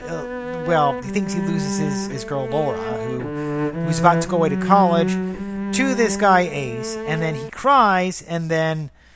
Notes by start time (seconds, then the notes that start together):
0.00 B3
1.03 G3
2.12 A3
3.22 D3
3.73 E3
4.26 F#3
5.36 G3
6.42 A3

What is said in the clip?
Uh, well, he thinks he loses his, his girl Laura, who who's about to go away to college, to this guy Ace, and then he cries, and then